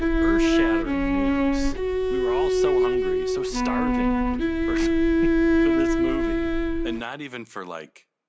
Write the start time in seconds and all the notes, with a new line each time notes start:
0.00 E4
0.85 C#4
1.75 F#4
3.52 B3
4.39 E4